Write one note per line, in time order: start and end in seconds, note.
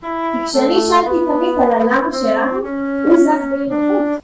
0.02 0.53 E4
0.53 1.03 A3
1.03 2.09 B3
2.11 2.62 C4
2.62 3.68 C#4
3.69 4.20 D4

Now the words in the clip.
כי כשאני שאלתי תמיד על הלמה שלנו, הוא זז באי נוחות,